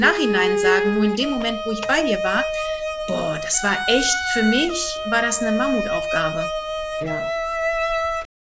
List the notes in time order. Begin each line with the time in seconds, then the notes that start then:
0.01 G#4
1.19 D#5
3.53 F#5
4.69 D#5
7.06 E5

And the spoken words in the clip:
Nachhinein sagen, nur in dem Moment, wo ich bei dir war, boah, das war echt, für mich war das eine Mammutaufgabe. Ja.